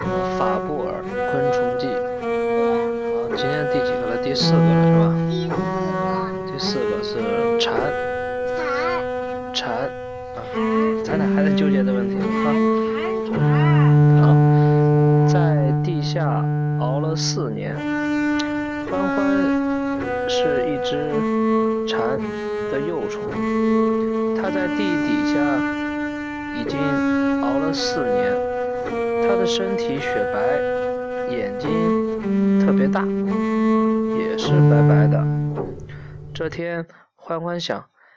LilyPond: \new Staff \with { instrumentName = "double bass" } { \time 4/4 \tempo 4 = 54 fis4 b4 ais4 b4 | e4 fis4 gis8 ais8 b4~ | b4. a8 g4 a4 | d1 |
d'4 cis'4 b4 a4 | gis4 a4 d'2 | cis'4 b4 ais4 b4~ | b8 a8 g4 a4 d4 | }